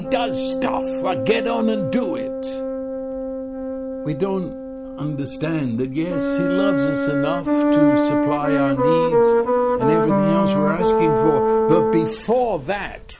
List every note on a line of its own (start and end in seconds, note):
0.00 6.07 C4
6.08 7.43 C#4
7.44 8.41 D4
8.41 8.74 C#4
8.76 9.09 B3
9.09 9.43 A#3
9.44 9.78 B3
9.78 10.07 A3
10.07 10.74 G3
10.77 12.12 A3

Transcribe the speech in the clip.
does stuff. Well, get on and do it. We don't understand that, yes, He loves us enough to supply our needs and everything else we're asking for. But before that,